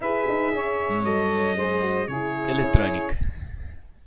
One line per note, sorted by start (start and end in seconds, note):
0.00 0.26 E4
0.00 1.04 G#4
0.00 0.53 B4
0.00 1.04 E5
0.28 0.52 D#4
0.52 1.03 C#4
0.52 1.56 C#5
1.03 1.55 F#3
1.03 1.57 A4
1.03 2.07 D#5
1.56 2.07 G#3
1.56 1.81 G#4
1.56 2.07 C5
1.81 2.07 F#4
2.07 2.59 C#3
2.07 3.13 E4
2.07 3.11 G#4
2.07 3.12 C#5
2.61 3.13 C#4